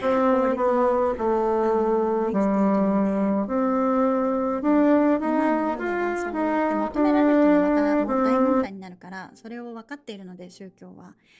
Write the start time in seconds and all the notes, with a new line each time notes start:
0.01 C4
0.56 B3
1.18 A3
2.32 G3
3.47 C4
4.62 D4
5.19 D#4
5.78 F4
6.32 D#4
6.94 D4
8.07 C4